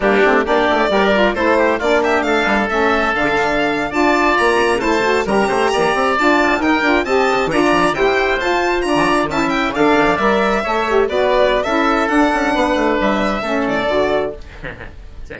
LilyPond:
<<
  \new Staff \with { instrumentName = "violin" } { \time 4/4 \tempo 4 = 134 g'4 d''2 c''4 | d''8 e''8 f''4 e''4 f''4~ | f''8. a''4 ais''4 a''4 ais''16~ | ais''4.~ ais''16 a''4 g''4 a''16~ |
a''8. ais''4 g''4 a''4 ais''16~ | ais''8. a''8 g''8 f''4 e''4~ e''16~ | e''8. d''4~ d''16 e''4 fis''4~ | fis''4 e''4. d''4. | }
  \new Staff \with { instrumentName = "oboe" } { \time 4/4 d'4 g'4 ais'4 a'8 g'8 | f'8 g'8 a'2.~ | a'8. d''2 c''4 ais'16~ | ais'16 c''8 d''2 ais'4 dis''16~ |
dis''8. d''4 c''2 d''16~ | d''8. e''4 d''2 cis''16~ | cis''8. b'4~ b'16 a'2 | b'2 a'2 | }
  \new Staff \with { instrumentName = "saxophone" } { \time 4/4 ais8 c'8 d'4 g'8 f'8 e'4 | d'2 cis'4 d'4~ | d'8. f'2 e'8 fis'8 g'16~ | g'4.~ g'16 f'4 dis'8 f'8 g'16~ |
g'8. f'4 g'4 f'4~ f'16~ | f'8. e'4 a'4 ais'4 a'16~ | a'16 g'8 fis'4~ fis'16 e'4 d'4~ | d'2 cis'4 fis'4 | }
  \new Staff \with { instrumentName = "bassoon" } { \time 4/4 g8 a8 ais8 a8 g4 a4 | ais4 a8 g8 a4 d4~ | d8. d'4 ais4 a4 g16~ | g16 a8 ais8 c'8 d'4 dis'8 d'8 c'16~ |
c'8. d'4 e'4 f'4 d'16~ | d'8. cis'4 d'4 g4 a16~ | a8. b4~ b16 cis'4 d'8 cis'8 | b8 a8 g4 a4 d4 | }
>>